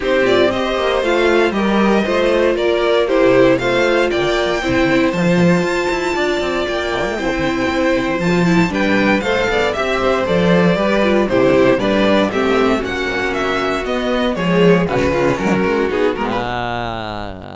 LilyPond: <<
  \new Staff \with { instrumentName = "violin" } { \time 4/4 \tempo 4 = 117 c''8 d''8 dis''4 f''4 dis''4~ | dis''4 d''4 c''4 f''4 | g''2 a''2~ | a''4 g''2. |
a''4 g''4 f''4 e''4 | d''2 c''4 d''4 | e''4 fis''4 e''4 dis''4 | cis''4 b'4 ais'4 gis'8 ais'16 b'16 | }
  \new Staff \with { instrumentName = "violin" } { \time 4/4 g'4 c''2 ais'4 | c''4 ais'4 g'4 c''4 | d''4 c''2. | d''2 c''2~ |
c''4 b'4 c''8 d''8 e''8 c''8~ | c''4 b'4 g'4 b'4 | g'4 fis'2. | gis'4 fis'8 f'8 fis'2 | }
  \new Staff \with { instrumentName = "viola" } { \time 4/4 dis'8 f'8 g'4 f'4 g'4 | f'2 e'4 f'4~ | f'4 e'4 f'2~ | f'2 e'2 |
f'8 e'8 d'4 a'4 g'4 | a'4 g'8 f'8 e'4 d'4 | c'4 cis'2 b4 | gis4 cis'2 dis'8 b8 | }
  \new Staff \with { instrumentName = "cello" } { \time 4/4 c'4. ais8 a4 g4 | a4 ais2 a4 | ais4 c'4 f4 f'8 e'8 | d'8 c'8 ais4 c'2 |
f4 g4 a8 b8 c'4 | f4 g4 c4 g4 | a4 ais2 b4 | f4 cis4 fis8 gis8 b8 gis8 | }
>>